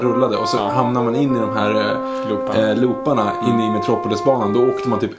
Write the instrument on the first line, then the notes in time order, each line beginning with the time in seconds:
trombone
0.00 C4
0.32 F4
0.62 D4
0.93 A#3
1.24 C4
3.13 F4
4.40 G4